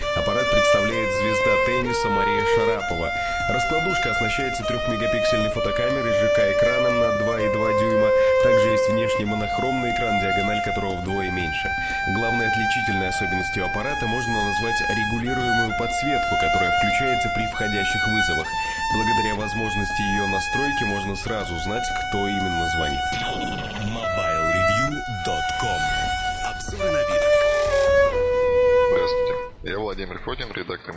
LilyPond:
\new Staff \with { instrumentName = "violin" } { \time 4/4 \tempo 4 = 65 d''4 c''4 ais'4 f''4~ | f''4 dis''4 d''2 | c''2 f''2 | g''2. gis''4~ |
gis''8 fis''8 f''2 fis''4 | a''4 gis''2 fis''4~ | fis''2 e''4 fis''4~ | fis''4 d''4 cis''8 b'4. | }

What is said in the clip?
Аппарат представляет звезда тенниса Мария Шарапова. Раскладушка оснащается 3-мегапиксельной фотокамерой с ЖК-экраном на 2,2 дюйма. Также есть внешний монохромный экран, диагональ которого вдвое меньше. Главной отличительной особенностью аппарата можно назвать регулируемую подсветку, которая включается при входящих вызовах. Благодаря возможности ее настройки можно сразу знать, кто именно звонит. MobileReview.com Ком. Обзоры новинок. Здравствуйте. Я Владимир Фотин, редактор